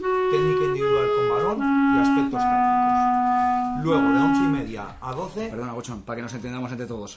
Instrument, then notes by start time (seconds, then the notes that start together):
clarinet
0.00 F#4
0.77 G#4
1.56 C#4
2.30 B3
3.86 C#4